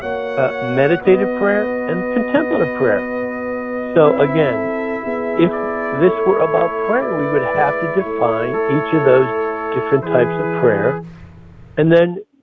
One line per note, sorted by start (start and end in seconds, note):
0.00 1.02 A#3
0.00 3.99 F#4
0.00 1.00 C#5
0.00 1.01 F#5
1.01 4.00 B3
1.01 4.51 B4
1.01 4.04 D#5
3.99 5.00 C4
3.99 8.49 E4
3.99 5.52 E5
4.53 5.03 A4
5.03 6.01 B3
5.03 6.03 G#4
5.52 6.01 D5
6.01 7.51 A3
6.01 7.02 A4
6.01 7.01 C#5
7.01 8.00 B4
7.01 7.99 D5
7.54 8.03 G#3
7.99 10.00 A3
7.99 11.00 E4
7.99 9.99 C#5
8.53 10.03 A4
10.00 11.00 E3
10.00 11.03 G#4
10.00 11.02 B4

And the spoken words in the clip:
uh, meditative prayer, and contemplative prayer. So, again, if this were about prayer, we would have to define each of those different types of prayer and then